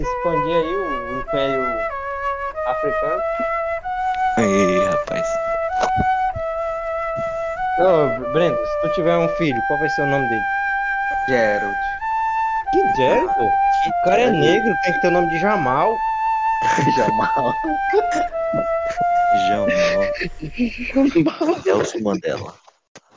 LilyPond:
\new Staff \with { instrumentName = "flute" } { \time 4/4 \tempo 4 = 95 b'4 cis''4 e''4 cis''4 | dis''4 e''4 fis''4 d''4 | e''4 fis''4 e''2 | fis''8 e''8 d''2 g''4~ |
g''2. a''4 | g''8 a''16 ais''16 g''4 f''8 g''4.~ | g''4 a''2. | g''8 f''8 e''4 f''4 d''4 | }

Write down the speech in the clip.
Expandir aí o Império Africano. Aí, rapaz. Ô, Brendo, se tu tiver um filho, qual vai ser o nome dele? Gerald. Que Jerry, pô. O cara é negro, tem que ter o nome de Jamal. Jamal. Jamal. Nelson Mandela.